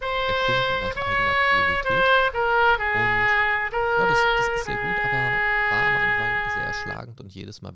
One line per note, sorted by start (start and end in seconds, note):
0.01 0.94 C5
0.95 1.84 C#5
1.84 2.30 C5
2.33 2.78 A#4
2.78 3.71 G#4
3.71 4.64 A#4
4.65 6.97 G#4